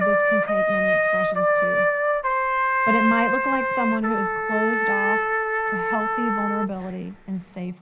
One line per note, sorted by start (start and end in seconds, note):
0.00 0.45 D5
0.46 1.35 D#5
1.35 2.23 D5
2.23 4.02 C5
4.02 6.71 A4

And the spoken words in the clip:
this can take many expressions too. But it might look like someone who is closed off to healthy vulnerability and safe